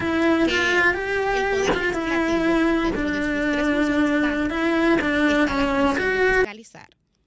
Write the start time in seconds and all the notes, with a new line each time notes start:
0.00 E4
0.50 F4
0.94 G4
1.74 F4
1.93 E4
2.95 D4
4.50 E4
5.01 D4
5.48 C#4
5.98 F#4